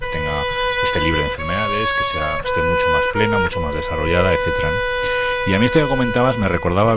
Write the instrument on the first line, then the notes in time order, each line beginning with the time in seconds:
oboe
0.01 B4
1.38 C#5
2.44 B4
3.14 A#4
3.51 B4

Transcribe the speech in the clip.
que tenga esté libre de enfermedades, que sea esté mucho más plena, mucho más desarrollada, etcétera. Y a mí esto que comentabas me recordaba a